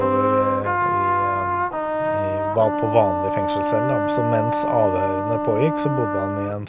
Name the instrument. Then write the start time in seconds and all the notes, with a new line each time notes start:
trombone
0.00 C4
0.64 F4
1.71 D#4
2.61 D4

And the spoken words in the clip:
over eh, i, eh, i, på vanlig fengselscelle. Så mens avhørene pågikk, så bodde han i en